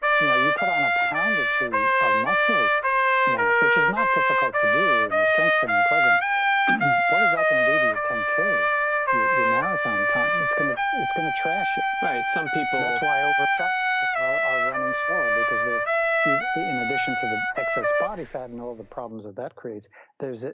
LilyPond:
\new Staff \with { instrumentName = "trumpet" } { \time 4/4 \tempo 4 = 106 d''4 f''4 d''4 c''4 | d''4 c''4 ais'4 c''4 | d''4 dis''4 f''4 g''4 | f''4 dis''4 d''2 |
c''4 d''2 g''4~ | g''2 fis''4 g''4 | fis''4 e''4 d''2 | e''4 fis''2 e''8 d''8 | }